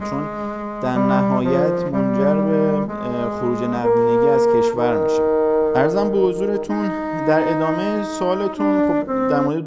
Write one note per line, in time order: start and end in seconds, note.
0.00 0.93 G#3
0.93 1.41 G3
1.43 1.91 F3
1.91 2.87 G3
2.87 3.81 G#3
3.81 4.75 A#3
4.75 6.65 D#3
6.68 8.57 D#4
8.57 9.04 D4
9.06 9.49 C4